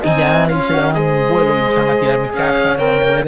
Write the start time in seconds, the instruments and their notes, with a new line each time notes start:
0.00 cello C4, trombone D#4, horn D#5, oboe G#5
0.48 cello C#4, trombone F4, horn C#5, oboe F5
0.72 trombone F#4
0.94 cello G#3, trombone G#4, horn C5, oboe D#5
2.32 cello C#4, horn C#5, oboe F5
2.78 cello C4, trombone A#4, oboe G5
3.02 cello A#3